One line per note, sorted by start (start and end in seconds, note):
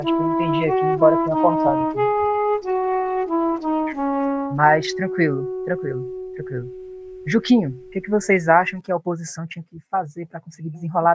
0.00 0.65 E4
0.65 0.96 F#4
0.96 1.29 E4
1.29 1.94 D#4
1.94 2.59 G#4
2.61 3.26 F#4
3.26 3.58 E4
3.59 3.92 D#4
3.92 4.57 C#4
4.57 8.81 F#4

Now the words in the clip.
Acho que eu entendi aqui, embora tenha cortado aqui. Mas tranquilo, tranquilo, tranquilo. Juquinho, o que, que vocês acham que a oposição tinha que fazer para conseguir desenrolar